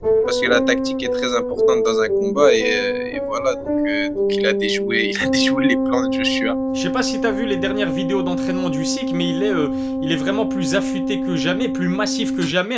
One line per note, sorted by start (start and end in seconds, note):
0.03 0.23 A3
0.23 0.49 B3
0.51 1.03 C4
1.03 1.55 B3
1.56 2.07 A3
2.07 2.33 G3
2.37 2.59 A3
2.59 3.11 B3
3.12 3.64 C#4
3.65 4.14 D4
4.14 5.18 G3
5.20 12.51 C4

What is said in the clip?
Parce que la tactique est très importante dans un combat et, euh, voilà donc euh, donc il a déjoué il a déjoué les plans de Joshua. Je sais pas si tu as vu les dernières vidéos d'entraînement du SIC mais il est euh, il est vraiment plus affûté que jamais, plus massif que jamais.